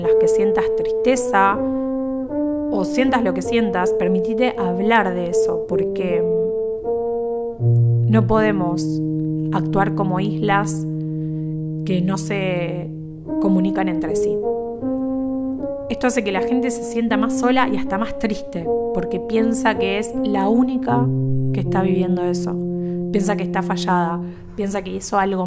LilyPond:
\new Staff \with { instrumentName = "tuba" } { \time 4/4 \tempo 4 = 79 a4. b8 c'4 d'4 | c'8 ais8 a4 ais4 a8 g8 | a4 ais4 ais,4 dis4~ | dis1~ |
dis4. dis'4 gis8 ais8 c'8~ | c'8 cis'4 ais4 c'4 cis'8~ | cis'8 ais4 c'8 ais8 c'4 c8~ | c8 f2.~ f8 | }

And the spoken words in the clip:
las que sientas tristeza o sientas lo que sientas, permitite hablar de eso, porque mm, no podemos actuar como islas que no se comunican entre sí. Esto hace que la gente se sienta más sola y hasta más triste, porque piensa que es la única que está viviendo eso. Piensa que está fallada, piensa que hizo algo